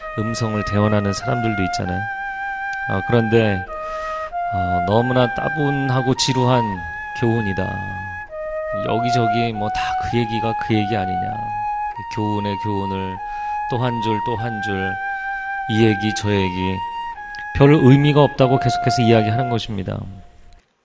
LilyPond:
\new Staff \with { instrumentName = "flute" } { \time 4/4 \tempo 4 = 98 dis''2 f''4 g''4~ | g''2 dis''4 f''4 | g''2 ais''4 gis''4~ | gis''4. dis''4 f''4 fis''8~ |
fis''8 gis''4 fis''4 gis''4 ais''8~ | ais''4. gis''4 ais''4 g''8~ | g''2~ g''8 ais''4. | gis''2 f''2 | }